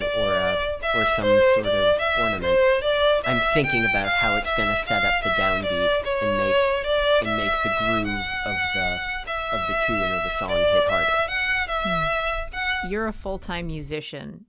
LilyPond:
\new Staff \with { instrumentName = "violin" } { \time 4/4 \tempo 4 = 149 d''2 e''4 c''4 | d''4 e''4 c''4 d''4 | e''4 g''4 f''4 e''4 | f''4 e''4 d''4 cis''4~ |
cis''4 d''4 e''2 | fis''2. e''4~ | e''2 d''4 e''4 | fis''4 e''2 fis''4 | }